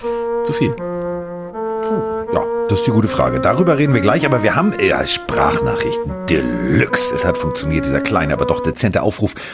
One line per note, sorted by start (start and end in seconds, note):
0.01 0.76 A#3
0.76 1.52 F3
1.52 2.26 A3
2.26 3.02 A#3
3.05 3.81 C4
3.83 4.19 C#4
4.19 4.55 D#4
4.55 5.29 F4
5.29 6.05 A#3
6.07 6.83 F#3
6.87 7.59 B3
7.59 8.34 C#4
8.34 8.72 B3